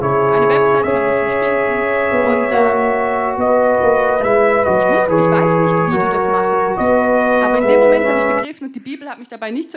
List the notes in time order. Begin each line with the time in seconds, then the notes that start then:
0.00 C#3 E4 G#4 C#5
0.82 C#4 G#4 C#5 E5
2.11 B3
2.51 A#3 F#4
3.36 B3 B4 D#5
3.82 A#3
4.23 G#3 E4 E5
4.64 F#3 F#4 D#5
5.07 E3 G#4 C#5
5.92 F#3 F#4 A#4
6.76 B3 B4 D#5
7.60 G#3 B3 E5
8.02 C#4